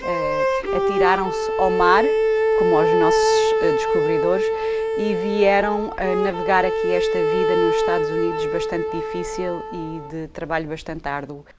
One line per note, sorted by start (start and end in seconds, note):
0.00 0.63 C5
0.65 1.24 G4
1.24 5.97 A4
6.01 6.32 G#4
6.32 10.11 A4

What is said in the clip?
Uh, atiraram-se ao mar, como aos nossos uh, descobridores, e vieram uh, navegar aqui esta vida nos Estados Unidos bastante difícil e de trabalho bastante árduo.